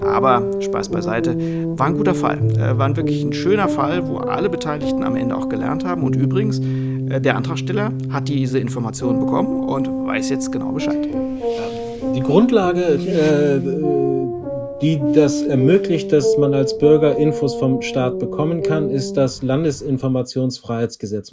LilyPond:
\new Staff \with { instrumentName = "tuba" } { \time 4/4 \tempo 4 = 100 g4. f8 e4 d4 | a,4 d4 d'8 c'8 b4 | c'2 c2~ | c2. c'4~ |
c'2 d'8 c'8 ais4 | c'4 f2 f'4 | cis'4 d'4 g4 a4 | ais2 fis4 g4 | }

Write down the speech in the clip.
Aber Spaß beiseite, war ein guter Fall. Äh, war wirklich ein schöner Fall, wo alle Beteiligten am Ende auch gelernt haben. Und übrigens, äh, der Antragsteller hat diese Informationen bekommen und weiß jetzt genau Bescheid. Die Grundlage, äh, die das ermöglicht, dass man als Bürger Infos vom Staat bekommen kann, ist das Landesinformationsfreiheitsgesetz.